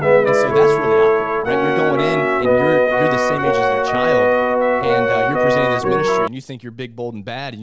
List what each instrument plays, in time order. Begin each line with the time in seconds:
0.00 tuba G#3, trombone B3, horn B4, trumpet E5
0.25 trombone E4, trumpet D5
0.49 tuba A3, horn A4, trumpet C#5
1.44 tuba A#3, trombone C#4, horn F#4, trumpet F#5
1.95 trumpet E5
2.41 tuba B3, trombone B3, trumpet D#5
2.90 trombone F#4, horn B4
3.37 tuba A#3, horn C#5, trumpet F#5
3.86 tuba B3, horn B4, trumpet D#5
4.60 trumpet E5
4.82 tuba A#3, horn C#5, trumpet F#5
5.32 tuba B3, horn B4, trumpet D#5
5.81 tuba F#3, horn A#4, trumpet C#5
6.07 trombone E4